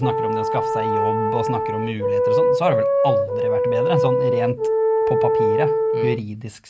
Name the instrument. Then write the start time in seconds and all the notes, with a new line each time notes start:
horn
0.01 A4
1.99 B4
2.61 C#5
3.28 B4
4.57 A4